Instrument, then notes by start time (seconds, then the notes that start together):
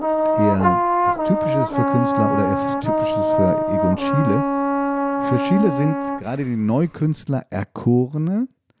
trombone
0.00 D#4
0.62 F4
1.16 D#4
1.70 C#4
2.83 D#4
3.97 C#4